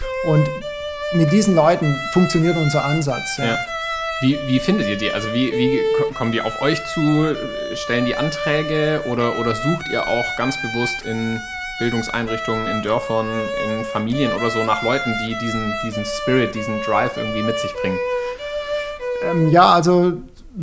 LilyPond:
\new Staff \with { instrumentName = "violin" } { \time 4/4 \tempo 4 = 98 c''4 d''2 e''4 | f''4 g''8 f''8 e''4 d''4~ | d''4 a'4 e''2 | d''2. e''4 |
fis''4 g''4 fis''2 | e''4 cis''2 d''8 e''8 | f''4 e''4 d''4 cis''4 | d''4 b'4 d''4 b'4 | }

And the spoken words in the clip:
Und mit diesen Leuten funktioniert unser Ansatz. Ja. ja. Wie, wie findet ihr die? Also wie, wie kommen die auf euch zu? Stellen die Anträge oder, oder sucht ihr auch ganz bewusst in Bildungseinrichtungen, in Dörfern, in Familien oder so nach Leuten, die diesen, diesen Spirit, diesen Drive irgendwie mit sich bringen? Ähm, ja, also